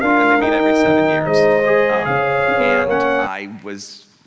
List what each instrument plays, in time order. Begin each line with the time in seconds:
0.00 tuba D4, trombone F4, horn A#4, trumpet F5
0.40 trombone D#4, tuba D#4, trumpet G5
0.84 tuba D#3
1.24 tuba G#3, horn C5, trumpet D#5
1.64 trombone G#4
2.05 tuba C#3, horn C#5, trumpet F5
2.48 tuba C#4
2.58 tuba B3
2.87 tuba A#3, trombone C#4, trumpet F#5